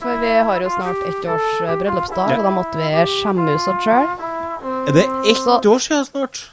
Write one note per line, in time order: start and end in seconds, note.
0.01 0.64 E4
0.64 0.84 F4
0.84 1.26 G4
1.26 1.67 A4
1.67 1.87 G4
1.87 2.08 F4
2.11 2.93 E4
2.93 3.35 G4
3.37 4.18 F4
4.18 4.60 E4
4.61 5.65 C4